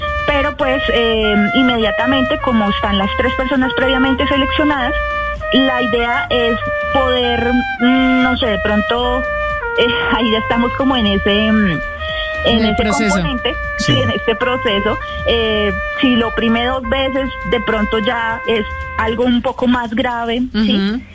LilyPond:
\new Staff \with { instrumentName = "trumpet" } { \time 4/4 \tempo 4 = 100 d''4 dis''4 f''4 dis''4 | cis''4 c''4 ais'4 c''4 | d''4 dis''4 f''8 dis''8 d''4 | g''4 f''4 dis''4 d''4 |
ais'4 c''4 d''2 | dis''4 f''4 d''2 | c''4 d''2. | c''1 | }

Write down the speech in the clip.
pero pues inmediatamente como están las tres personas previamente seleccionadas, la idea es poder, mm, no sé, de pronto, eh, ahí ya estamos como en ese... Mm, en, ese componente, sí. en este proceso, eh, si lo oprime dos veces, de pronto ya es algo un poco más grave, ¿sí?